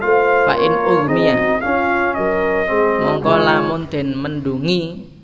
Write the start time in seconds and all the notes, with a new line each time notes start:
0.00 A3 F4 C5 F5
0.52 A#3 A#4 C#5
1.06 C4 D#4 G#4 D#5
1.31 F#4
1.60 C#4 F4 F5
2.14 F#3 A#4 D#5
2.65 G#3 C4 G#4
2.97 F#4
3.22 C#3 G#3 F4 C#5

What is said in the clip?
fa in ugmiya mongko lamun den mendungi